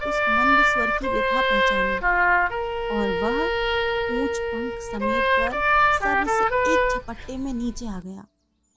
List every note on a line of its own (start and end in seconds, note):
0.00 1.00 D5
1.02 2.01 C5
2.01 2.50 F4
2.50 5.00 A#4
5.00 5.50 C5
5.52 6.00 D5
6.00 6.25 G4
6.25 6.50 A4
6.50 7.00 B4